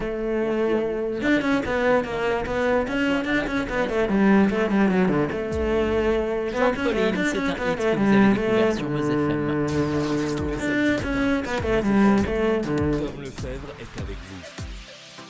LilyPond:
\new Staff \with { instrumentName = "cello" } { \time 4/4 \tempo 4 = 147 a2. d'8 cis'8 | b4 ais4 b4 cis'4 | d'8 cis'8 b8 a8 g4 a8 g8 | fis8 d8 a2. |
b8 cis'8 a8 d'8 cis'8 b8 a8 g8~ | g8 a4 d2~ d8~ | d2 d'4 cis'4 | b8 a8 g4 a4 d4 | }